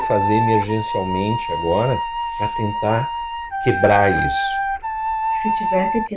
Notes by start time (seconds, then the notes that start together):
0.00 A5
0.67 A#5
3.50 G5
4.82 A5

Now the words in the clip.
fazer emergencialmente agora para tentar quebrar isso? Se tivesse aqui